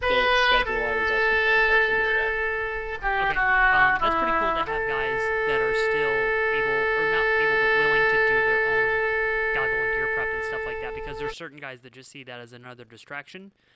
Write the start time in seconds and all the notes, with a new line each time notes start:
0.01 B4
0.65 A4
3.02 G4
3.34 F#4
3.99 E4
4.67 A4